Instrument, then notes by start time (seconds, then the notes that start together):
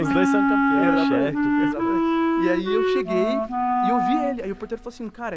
clarinet
0.00 C#4
1.30 D4
1.75 E4
2.62 F#4
3.03 A3
3.48 B3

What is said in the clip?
Os dois são campeão, Exatamente, chefe. exatamente. E aí eu cheguei e eu vi ele. Aí o porteiro falou assim, cara,